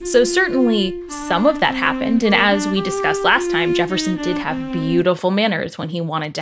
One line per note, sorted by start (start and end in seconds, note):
0.01 1.09 F4
1.09 1.64 D4
1.65 2.21 C4
2.22 2.49 A#3
2.49 2.75 D4
2.75 3.31 G4
3.34 3.89 F4
3.89 4.16 D#4
4.16 4.44 D4
4.47 5.02 C4